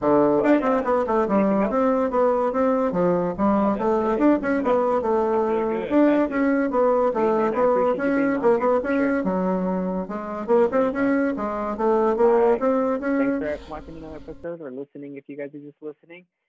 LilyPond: \new Staff \with { instrumentName = "bassoon" } { \time 4/4 \tempo 4 = 143 d4 d'8 c'8 b8 a8 g4 | c'4 b4 c'4 f4 | g4 a4 d'8 cis'8 b4 | a2 d'4 cis'4 |
b4 a4 b4 cis'4 | ais8 b8 cis'4 fis2 | gis4 ais8 c'8 cis'4 gis4 | a4 ais4 c'4 cis'4 | }